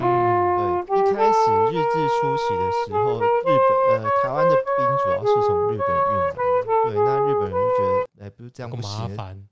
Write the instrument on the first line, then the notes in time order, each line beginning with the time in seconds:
saxophone
0.00 F4
0.87 G4
1.16 A4
1.73 A#4
2.88 G#4
3.18 A#4
3.43 C5
4.01 C#5
4.35 C5
4.63 C#5
5.19 G#4
5.76 C#5
6.35 B4
6.65 A4
6.91 G#4
7.50 B4